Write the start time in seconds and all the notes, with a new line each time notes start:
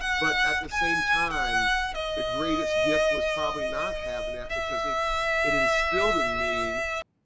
0.00 F#5
0.71 G#5
1.30 F#5
1.94 D#5
4.49 E5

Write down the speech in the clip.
but at the same time the greatest gift was probably not having that because it it instilled in me